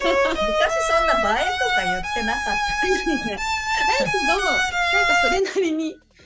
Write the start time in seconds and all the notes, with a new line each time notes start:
0.00 C#5
0.35 D#5
0.68 E5
1.35 F#5
2.03 G#5
3.37 A5
4.05 G#5
4.38 F#5
4.71 F5